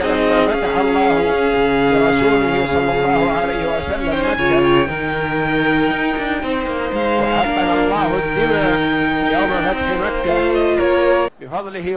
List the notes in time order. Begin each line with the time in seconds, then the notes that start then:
0.00 C4 D#4 G#4 D#5
0.50 C#4 F5
1.55 C#3
3.34 C#4
3.99 C#5
4.10 D#4 C5 G5
4.23 G#5
4.37 C#3 F4 C#5
4.63 G5
4.86 D#3 D#4 A#4
5.90 D#4
6.17 D4
6.42 C4 C5
6.65 A#3
6.92 G#3 F5
7.42 A#3 D4 A#4
7.94 D#3 D#4 G5
9.22 D#4
9.50 D4
9.72 C4 C5
9.98 A#3
10.25 A3 F4 F5
10.54 D#5
10.77 A#3 A#4 C#5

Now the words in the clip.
لما فتح الله لرسوله صلى الله عليه وسلم مكة وحقن الله الدماء يوم فتح مكة بفضله